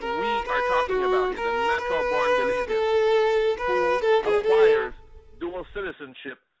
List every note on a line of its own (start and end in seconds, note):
0.00 0.44 A#4
0.46 0.88 B4
0.88 1.33 F#4
1.36 1.78 A#4
1.78 2.67 B4
2.67 3.56 A4
3.57 4.01 B4
4.01 4.23 A4
4.24 4.44 G#4
4.44 4.88 A4